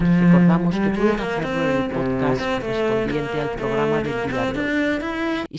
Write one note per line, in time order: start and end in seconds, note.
0.00 0.71 F3
0.71 0.95 G3
0.95 1.18 G#3
1.18 1.42 A#3
1.42 1.90 C4
1.92 2.39 C3
2.39 2.61 C4
2.61 3.08 A3
3.10 3.57 A#3
3.58 4.05 A3
4.05 4.29 A#3
4.31 4.54 C4
4.54 5.00 D4
5.00 5.46 E4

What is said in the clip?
les recordamos que pueden hacerlo en el podcast correspondiente al programa del día de hoy y